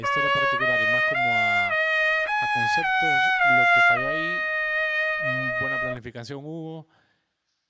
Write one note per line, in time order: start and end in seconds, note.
0.02 0.59 C#5
0.59 1.14 D#5
1.14 1.70 F5
1.70 2.26 D#5
2.26 2.83 G#5
2.83 3.40 F#5
3.40 3.96 F5
3.96 5.94 D#5